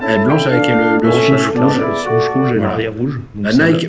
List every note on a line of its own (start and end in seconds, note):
0.00 0.50 C#4
0.00 0.52 E4
0.00 1.79 A4
0.00 0.26 A5
0.28 0.50 G5
0.50 1.01 D4
0.50 1.02 D4
0.50 1.02 F5
1.02 1.54 A3
1.02 1.54 C#4
1.02 1.54 E5
1.54 2.06 B3
1.54 1.80 D4
1.54 2.58 D5
1.79 2.05 E4
1.79 2.02 G#4
2.02 2.57 A3
2.02 2.56 F#4
2.02 2.54 A4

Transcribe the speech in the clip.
Elle est blanche avec le, le la- rouge. swoosh rouge et Voilà. l'arrière rouge. Donc La Nike.